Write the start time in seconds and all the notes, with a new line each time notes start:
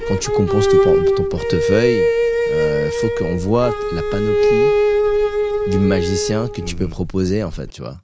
0.00 A#4
0.24 G#4
0.46 G4
1.37 A#4
3.61 G#4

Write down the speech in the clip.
Quand tu composes ton, ton portefeuille, il euh, faut qu'on voit la panoplie du magicien que tu peux proposer, en fait, tu vois.